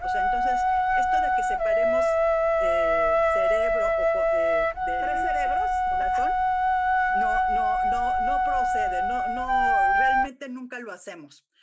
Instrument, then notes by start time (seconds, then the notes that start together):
flute
0.00 F#5
1.58 E5
4.74 F#5
9.47 G5